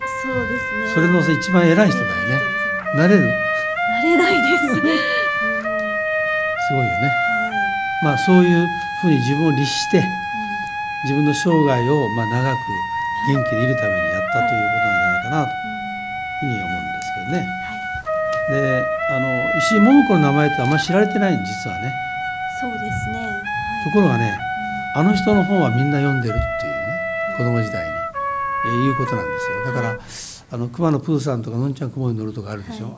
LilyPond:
\new Staff \with { instrumentName = "trumpet" } { \time 4/4 \tempo 4 = 64 c''2 d''4 dis''4 | f''4 d''4 dis''4 f''4 | g''4 gis''2.~ | gis''16 ais''2 dis''4 f''8.~ |
f''16 fis''2. dis''8.~ | dis''16 e''4 g''4 fis''4.~ fis''16~ | fis''4 gis''4 fis''2 | e''2 cis''4 b'4 | }